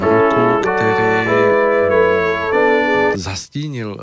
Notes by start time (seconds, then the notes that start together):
0.00 A3 C#4 E4 A4
0.30 G#3
0.61 F#3 F#4 A4 D5
1.25 G#3 E4 B4
1.88 A3 C#5
2.24 A4
2.52 B3 D4 D5
2.85 G#4